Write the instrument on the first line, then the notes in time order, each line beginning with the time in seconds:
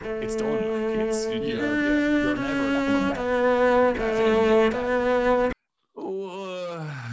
cello
0.03 A3
1.59 D4
2.36 C#4
3.15 B3
3.97 A3
4.72 B3